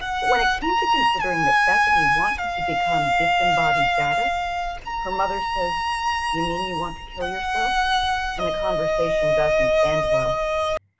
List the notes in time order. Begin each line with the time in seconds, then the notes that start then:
0.00 F#5
0.61 A#5
1.20 G#5
2.38 F5
4.84 A#5
7.20 F#5
8.38 D#5